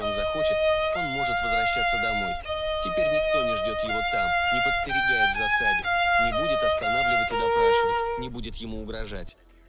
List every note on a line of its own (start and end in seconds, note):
0.00 0.94 D#5
0.94 2.41 F5
2.45 3.88 D#5
3.88 4.85 F5
4.88 5.34 G5
5.34 5.83 G#5
5.84 6.31 F5
6.31 6.80 D#5
6.81 7.30 F5
7.30 8.27 A#4